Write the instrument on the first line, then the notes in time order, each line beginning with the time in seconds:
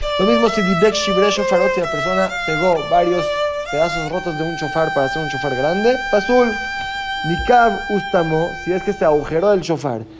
violin
0.02 D5
0.46 E5
0.91 D5
1.36 C5
1.83 E5
2.29 F5
2.76 D5
3.65 F5
4.11 G5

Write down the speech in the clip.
Lo mismo si dibek shivre shofarot, si la persona pegó varios pedazos rotos de un chofar para hacer un chofar grande, pasul. Nikav ustamo, si es que se agujeró el shofar